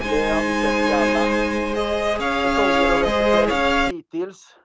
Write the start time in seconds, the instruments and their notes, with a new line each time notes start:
0.00 cello G#3, viola D#4, violin C5 G#5
1.73 viola G#4, violin D#5
2.19 cello C#4, violin C#5 F5
3.02 cello G#3, violin C5 D#5
3.46 cello C#4, violin C#5 F5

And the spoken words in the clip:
Och det har vi sett i alla säsonger av SFL hittills.